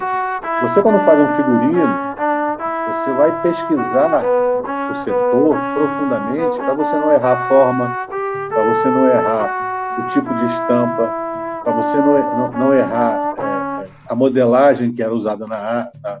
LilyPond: \new Staff \with { instrumentName = "trombone" } { \time 4/4 \tempo 4 = 139 fis'4 e'4 d'2 | cis'4 d'4 e'2~ | e'8. fis'4 b4 cis'4 b16~ | b8. cis'2 b8 cis'8 d'16~ |
d'8. fis'2 g'4 a'16~ | a'4.~ a'16 fis'2 e'16~ | e'2. d'4~ | d'4 cis'4 d'4 cis'4 | }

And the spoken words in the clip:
Você quando faz um figurino, você vai pesquisar o setor profundamente para você não errar a forma, para você não errar o tipo de estampa, para você não, não, não errar é, é, a modelagem que era usada na, na,